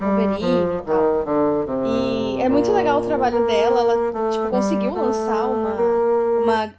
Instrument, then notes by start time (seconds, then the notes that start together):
bassoon
0.00 G3
0.40 F3
0.86 D#3
1.24 D3
1.65 C3
2.47 A#2
3.31 A#3
4.12 A3
4.51 G3
4.94 A3
5.75 A#3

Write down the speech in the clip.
Wolverine e tal. E é muito legal o trabalho dela. Ela, tipo, conseguiu lançar uma uma,